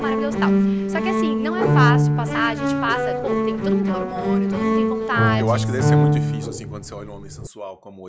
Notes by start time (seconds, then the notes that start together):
0.00 A3
0.34 G3
0.96 A3
1.64 D3
2.28 D4
2.57 C#4
2.91 B3
3.27 A3
3.60 G3
3.87 F#3
4.21 G3
4.55 A3
5.16 A2
5.80 D3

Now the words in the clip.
maravilhoso e tal. Só que assim, não é fácil passar, a gente passa, pô, tem, todo mundo tem hormônio, todo mundo tem vontade. Eu acho que deve ser muito difícil, assim, quando você olha um homem sensual como